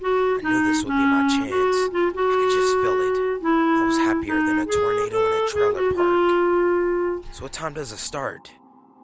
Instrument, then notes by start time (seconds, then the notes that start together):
clarinet
0.00 F#4
0.40 D#4
0.85 C#4
1.48 F#4
1.90 F4
2.14 F#4
3.40 E4
4.25 D#4
4.66 G#4
5.09 A4
5.52 G#4
5.74 F#4
5.94 F4